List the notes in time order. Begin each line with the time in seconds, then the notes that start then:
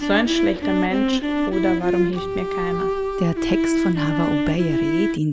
0.00 D4
0.25 E4
0.62 D4
0.89 C4
1.21 D4
1.52 E4
1.81 F4
2.15 G4
3.36 E4
3.95 D4
4.58 E4